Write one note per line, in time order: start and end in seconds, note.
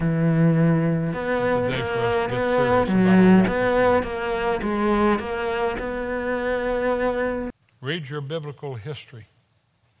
0.00 1.13 E3
1.13 1.71 B3
1.75 2.29 A#3
2.29 2.87 B3
2.87 3.44 F#3
3.47 4.03 B3
4.03 4.60 A#3
4.62 5.19 G#3
5.19 5.76 A#3
5.78 7.50 B3